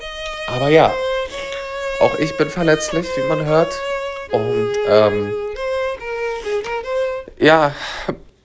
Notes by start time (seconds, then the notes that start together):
0.00 D#5
0.85 C5
1.30 C#5
2.59 D#5
2.91 C#5
3.02 C5
3.45 C#5
4.28 G#4
5.54 C5
5.99 A#4
6.44 G#4
6.63 A#4
6.83 C5